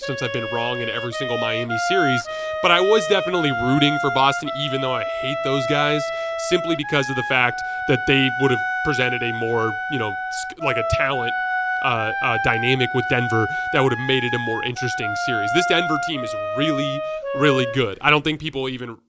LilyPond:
\new Staff \with { instrumentName = "clarinet" } { \time 4/4 \tempo 4 = 108 cis''2 dis''4 f''4 | dis''2 f''2 | e''1~ | e''16 gis''4 fis''2~ fis''8.~ |
fis''2. e''4 | fis''4. g''4. fis''4~ | fis''4 gis''4. fis''8 f''4~ | f''4 dis''2 cis''4 | }